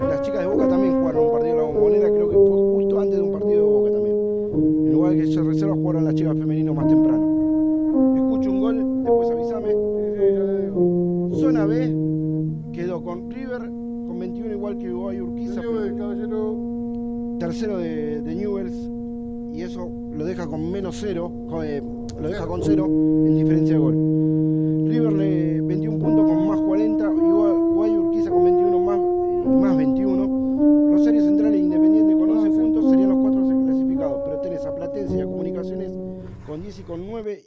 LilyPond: \new Staff \with { instrumentName = "tuba" } { \time 4/4 \tempo 4 = 53 cis'8 c'8 ais8 gis8 g4 gis4 | dis2 dis'4 c'4 | ais8 gis8 g8 f8 dis4 ais4~ | ais1~ |
ais1 | dis2. dis'4 | e'4 f'4 c'4 d'4 | dis'4 c'4 cis'4 fis4 | }